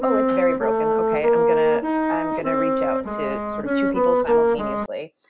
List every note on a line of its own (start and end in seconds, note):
0.00 0.60 C4
0.60 1.20 A3
1.22 1.81 A#3
1.81 2.42 D#4
2.43 3.04 C4
3.04 3.64 G#3
3.64 3.93 C#4
3.93 4.24 B3
4.26 4.56 A#3
4.57 4.86 G#3